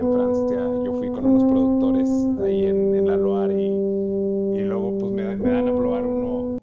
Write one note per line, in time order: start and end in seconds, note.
0.00 1.20 B3
1.22 2.37 C4
2.37 5.37 G3
5.43 6.58 B3